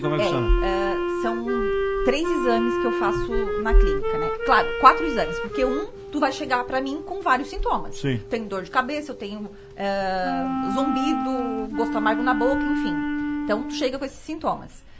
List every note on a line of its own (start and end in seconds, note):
0.00 1.44 F4
1.44 2.17 G4
2.21 3.29 F4
3.29 3.45 G4
3.45 3.63 G#4
3.64 4.00 G4
4.00 4.37 A4
4.38 5.48 A#4
5.49 5.84 G#4
5.84 10.22 G4
10.22 11.68 C4
11.70 13.89 D4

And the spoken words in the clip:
Como é que funciona? É, é, são três exames que eu faço na clínica, né? Claro, quatro exames, porque um, tu vai chegar pra mim com vários sintomas. Sim. Tenho dor de cabeça, eu tenho é, zumbido, gosto amargo na boca, enfim. Então, tu chega com esses sintomas.